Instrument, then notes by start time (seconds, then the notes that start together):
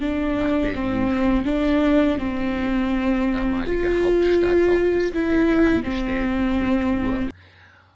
viola
0.00 D4
0.74 C4
1.45 D4
2.18 C4
3.66 F4
5.13 E4
5.83 C4